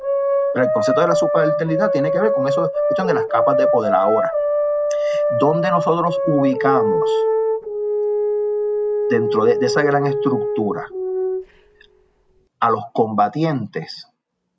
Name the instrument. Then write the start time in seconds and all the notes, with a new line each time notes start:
horn
0.00 C#5
0.55 D#5
1.08 D5
1.65 C#5
2.73 D5
3.01 A4
3.29 D5
3.82 E5
4.33 D5
6.02 C#5
6.53 A4
7.62 G#4
10.90 F#4